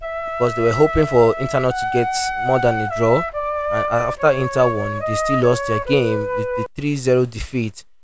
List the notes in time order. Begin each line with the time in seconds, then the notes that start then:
0.01 E5
1.67 F#5
2.89 E5
3.33 D5
4.17 C#5
5.00 D#5
5.42 C#5
5.85 B4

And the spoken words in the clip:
because they were hoping for Inter not to get more than a draw. And after Inter won, they still lost their game with the 3 0 defeat